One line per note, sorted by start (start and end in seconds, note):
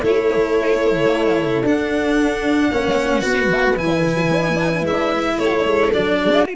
0.00 1.61 A3
0.00 1.63 E4
0.00 2.70 A4
0.00 1.65 C#5
1.62 2.69 D4
1.62 2.72 D4
1.62 3.77 F#5
2.70 3.24 A#3
2.70 3.21 C#4
2.70 3.20 C#5
3.20 3.77 B3
3.20 3.75 F#4
3.20 5.34 B4
3.76 4.83 E3
3.76 5.90 E4
3.76 4.84 G#5
4.83 5.37 G#3
4.83 5.38 E5
5.38 5.65 A3
5.38 6.19 A4
5.38 5.92 C#5
5.65 5.92 G#3
5.93 6.45 F#3
5.93 6.45 D4
5.93 6.45 D5
6.21 6.45 G#4